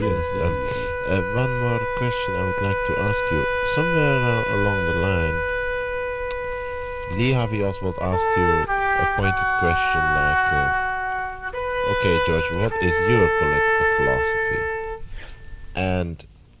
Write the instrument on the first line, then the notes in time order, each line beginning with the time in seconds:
oboe
0.00 B4
8.11 A4
8.67 G4
9.22 F#4
11.53 B4
12.70 A4